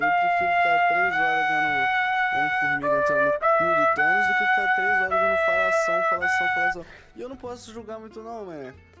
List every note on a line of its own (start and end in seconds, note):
0.00 1.11 F5
1.11 2.81 F#5
2.82 3.38 D5
3.41 3.97 E5
3.97 5.09 F#5
5.09 6.20 E5
6.20 6.77 F#5